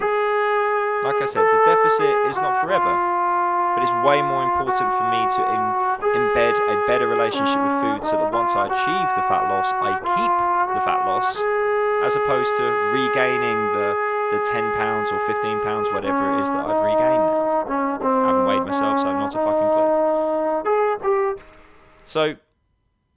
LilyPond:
\new Staff \with { instrumentName = "trombone" } { \time 4/4 \tempo 4 = 90 gis'2 a'4 gis'8 fis'8 | f'2. fis'4~ | fis'4 gis'2 cis'4 | dis'8 f'8 fis'2 f'4 |
fis'4 gis'2.~ | gis'1 | cis'4 dis'4. cis'8 c'4 | cis'4 dis'2 gis'8 g'8 | }